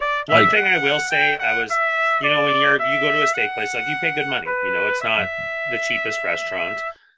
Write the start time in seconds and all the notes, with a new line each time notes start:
0.00 D5
0.28 E5
0.55 F#5
1.11 G5
1.39 F#5
1.69 E5
2.22 D5
2.79 E5
3.34 F#5
4.45 B4
5.01 E5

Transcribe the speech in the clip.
One like- thing I will say, I was, you know, when you're you go to a steak place, like you pay good money. You know, it's not Mm-hmm. the cheapest restaurant.